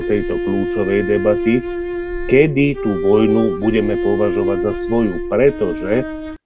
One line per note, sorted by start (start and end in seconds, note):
0.00 2.70 F4
2.74 3.61 G4
3.61 5.43 F4
5.45 6.36 D#4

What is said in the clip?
tejto kľúčovej debaty, kedy tú vojnu budeme považovať za svoju. Pretože,